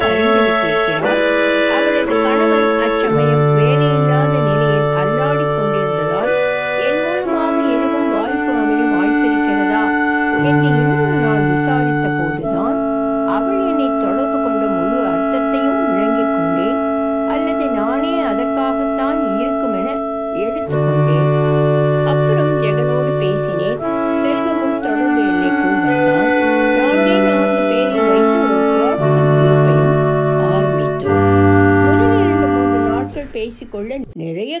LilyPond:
<<
  \new Staff \with { instrumentName = "clarinet" } { \time 4/4 \tempo 4 = 58 e''4 d''4 cis''4 d''4~ | d''2. e''4 | fis''1 | e''1~ |
e''1 | d''2. e''4 | fis''2 e''4. d''8~ | d''2 g'2 | }
  \new Staff \with { instrumentName = "clarinet" } { \time 4/4 cis''4 b'4 a'2~ | a'2 b'4 a'4~ | a'1~ | a'1~ |
a'1~ | a'1~ | a'4 b'2 a'4 | fis'2 d'2 | }
  \new Staff \with { instrumentName = "clarinet" } { \time 4/4 a'4 e'2 fis'4~ | fis'2. e'4 | d'1 | cis'1~ |
cis'1 | fis'2. e'4 | d'2. cis'4 | a2 ais2 | }
  \new Staff \with { instrumentName = "double bass" } { \time 4/4 a4 gis4 a4 d4~ | d2 b4 cis'4 | d'2 d2 | a1~ |
a1 | d2. cis'4 | d'8 cis'8 b8 a8 g4 a4 | d2 g,2 | }
>>